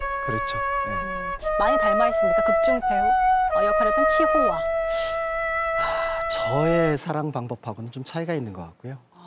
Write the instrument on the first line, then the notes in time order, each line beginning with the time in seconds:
flute
0.00 C#5
1.41 D#5
2.09 E5
2.80 F#5
3.49 D#5
4.51 E5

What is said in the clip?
그렇죠. 예. 음, 많이 닮아 있습니까? 극중 배우 어, 역할했던 치호와. 저의 사랑 방법하고는 좀 차이가 있는 것 같고요.